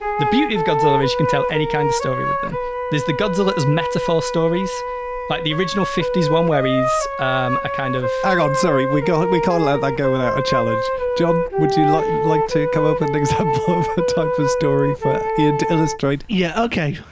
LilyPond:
\new Staff \with { instrumentName = "flute" } { \time 4/4 \tempo 4 = 120 gis'4 a'4 b'4 ais'4 | cis''4 b'2.~ | b'2. cis''4 | b'4 dis''4 cis''2 |
c''2 ais'4 gis'8 ais'8 | c''2 b'4 g'4 | a'4 b'4 a'2 | b'2 a'2 | }